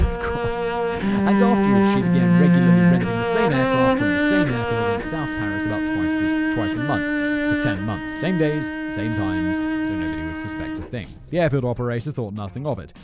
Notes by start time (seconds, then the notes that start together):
0.00 A#3
1.01 G3
2.00 F3
3.03 A#3
3.51 C4
3.97 D4
4.49 A#3
5.03 D#4
6.76 D4
7.77 D#4